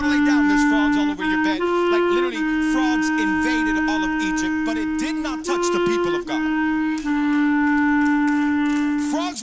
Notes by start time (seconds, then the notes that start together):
0.00 D4
1.18 D#4
1.57 F4
2.31 D#4
5.45 F4
6.24 D#4
7.02 D4